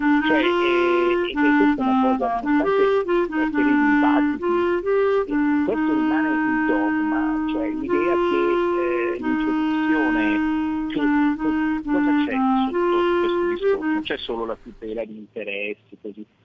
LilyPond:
\new Staff \with { instrumentName = "clarinet" } { \time 4/4 \tempo 4 = 137 d'8 dis'8 f'2 d'4 | c'4 ais8 d'8 g'4 f'8 dis'8 | d'2 f'4 g'4 | d'4 dis'2.~ |
dis'2 f'2~ | f'4 dis'2.~ | dis'4 d'4 dis'4 d'4 | c'4 f'2 g'8 dis'8 | }